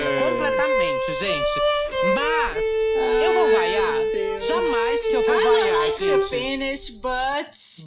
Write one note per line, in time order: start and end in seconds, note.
0.00 1.25 C5
1.25 1.88 D5
1.91 2.18 C5
2.18 2.50 A#4
2.53 4.39 A4
4.39 5.02 A#4
5.02 5.97 A4
5.99 6.31 G4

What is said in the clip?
É. Completamente, gente. Mas, eu vou Ai, vaiar? Meu Deus. Jamais que eu vou I vaiar, like gente. finish, but...